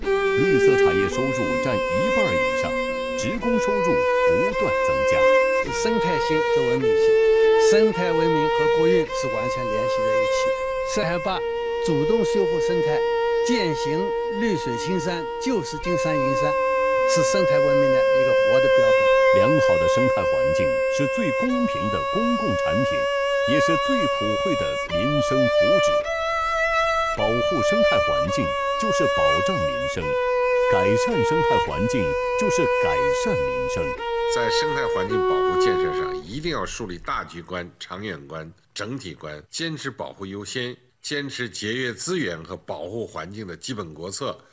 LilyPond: \new Staff \with { instrumentName = "violin" } { \time 4/4 \tempo 4 = 53 g'4 c''2 b'4 | c''4 ais'4 a'4 ais'4 | c''2 ais'2~ | ais'2 c''2~ |
c''2. cis''4~ | cis''2 d''4 e''4 | d''4 cis''4. b'4 ais'8 | b'2 ais'4 fis'4 | }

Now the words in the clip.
绿色产业收入占一半以上，职工收入不断增加。是生态性，是文明性，生态文明和国运是完全联系在一起的。塞罕坝主动修复生态，践行绿水青山就是金山银山，是生态文明的一个活的标本。良好的生态环境是最公平的公共产品，也是最普惠的民生福祉。保护生态环境就是保障民生，改善生态环境就是改善民生。在生态环境保护建设上，一定要树立大局观、长远观、整体观，坚持保护优先，坚持节约资源和保护环境的基本国策，